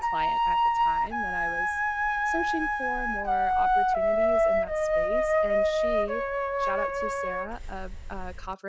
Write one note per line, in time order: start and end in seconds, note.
0.00 1.07 A#5
1.10 3.25 G#5
3.25 3.94 F#5
3.94 4.65 E5
4.66 6.07 D#5
6.07 7.50 C#5